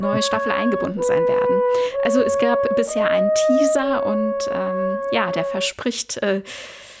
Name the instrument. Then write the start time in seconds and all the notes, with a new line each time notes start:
horn
0.00 C#5
0.97 B4
1.91 C#5
2.87 D#5
3.81 C#5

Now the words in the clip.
neue Staffel eingebunden sein werden. Also es gab bisher einen Teaser und ähm, ja, der verspricht äh, äh,